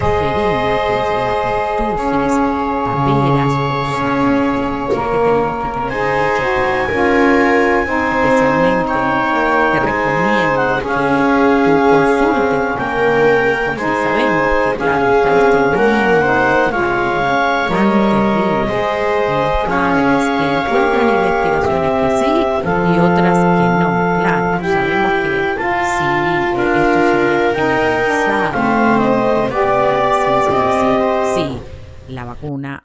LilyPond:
<<
  \new Staff \with { instrumentName = "clarinet" } { \time 4/4 \tempo 4 = 61 dis''2 f''2~ | f''2 gis''2~ | gis''4 g''4 gis''8. fis''16 f''4~ | f''4 g''4 gis''4 f''4 |
fis''4 f''4 dis''2 | f''2 e''4 f''4~ | f''4 g''4 a''4 f''4 | g''4 f''8 dis''8 d''4 dis''4 | }
  \new Staff \with { instrumentName = "viola" } { \time 4/4 c''2 cis''2~ | cis''2 c''4 ais'4 | c''4 cis''4 c''4 gis'4~ | gis'4 ais'4 c''4 gis'4 |
ais'8 c''8 cis''2 c''4 | cis''2 c''2~ | c''2. ais'4~ | ais'4 c''4 d''4. c''8 | }
  \new Staff \with { instrumentName = "saxophone" } { \time 4/4 gis'1~ | gis'4 ais'4 gis'8 fis'8 f'4 | dis'2. cis'4~ | cis'2 dis'4 cis'4~ |
cis'8 dis'8 f'8 cis'8 ais'4 gis'4~ | gis'4 g'2 a'4~ | a'4 g'4 f'2 | dis'8 d'8 c'4 g'2 | }
  \new Staff \with { instrumentName = "double bass" } { \time 4/4 gis2 cis'4 cis4 | cis'4 ais4 dis'4 cis'4 | c'4. ais8 gis4 cis'4~ | cis'8 c'8 ais4 gis4 cis'8 c'8 |
ais4 gis4 g4 gis4 | cis'4 ais4 c'4 f4~ | f4 e'4 f'4 d'4 | dis'4 a4 b4 c'4 | }
>>